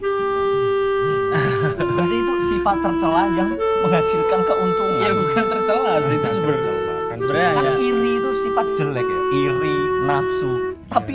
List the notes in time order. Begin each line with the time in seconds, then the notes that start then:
0.00 G4
1.76 F4
2.69 E4
3.57 A4
7.18 G4
8.93 F#4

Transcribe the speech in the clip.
lah aku ya pengen Berarti itu sifat tercela yang menghasilkan keuntungan. Ya bukan tercela sih itu sebenarnya. tercela, kan Sebenarnya kan iri itu sifat jelek ya. Iri, nafsu, tapi